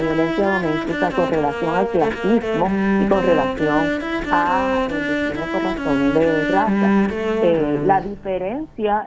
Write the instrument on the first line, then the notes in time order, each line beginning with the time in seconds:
cello
0.00 E4
0.44 F4
0.64 E4
0.90 D4
1.11 C4
1.34 A#3
2.00 A3
2.13 A#3
2.41 A3
2.67 G3
3.13 C4
3.58 D4
4.00 E4
4.24 D4
4.46 C4
4.89 D4
5.35 E4
5.77 C#4
6.24 D4
6.66 G3
7.09 A3
7.56 D3